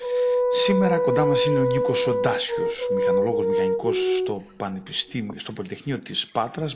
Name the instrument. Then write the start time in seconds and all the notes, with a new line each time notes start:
horn
0.00 B4
2.48 A#4
2.78 B4
3.29 A#4
3.82 F#4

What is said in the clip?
Σήμερα κοντά μας είναι ο Νίκος Σοντάσιος, μηχανολόγος μηχανικός στο Πανεπιστήμιο, στο Πολυτεχνείο της Πάτρας